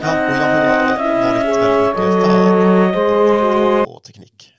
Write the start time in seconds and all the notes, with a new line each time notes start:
0.00 C4 D#4 D#5 F#5
0.96 C#4 E4 E5
1.44 G#4 C#5
1.94 F#3 A4 D#5
2.93 G#3 G#4 C5
3.39 F#4